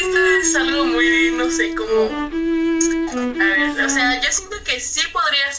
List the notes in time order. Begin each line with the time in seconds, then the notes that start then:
0.00 F#4
0.41 E4
1.87 A3
2.09 D4
2.31 E4
3.11 B3
3.35 E4
3.55 D4
3.76 C#4